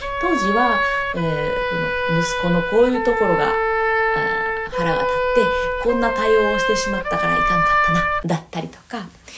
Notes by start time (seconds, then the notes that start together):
0.00 C#5
1.16 B4
2.93 A4
4.72 B4
5.87 C5
7.03 D5